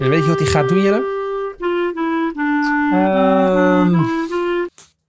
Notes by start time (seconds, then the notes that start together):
0.00 G4
1.60 F4
1.93 E4
2.34 D4
3.10 C4
3.52 D4
3.90 E4
4.28 F4